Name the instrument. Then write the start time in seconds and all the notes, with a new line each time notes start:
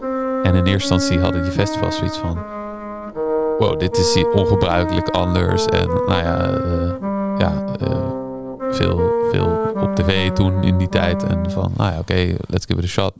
bassoon
0.00 C4
0.78 C#4
1.54 D#4
2.34 G#3
3.13 D#3
3.90 A#3
4.68 D#4
5.45 A3
5.84 B3
6.22 C4
7.00 G3
7.78 C3
8.58 C4
8.95 A#3
9.36 A3
9.73 G3
10.13 F#3
10.89 G3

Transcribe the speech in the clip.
En in eerste instantie hadden die festivals zoiets van, wow, dit is ongebruikelijk anders. En nou ja, eh, ja eh, veel, veel op tv toen in die tijd. En van, nou ja, oké, let's give it a shot.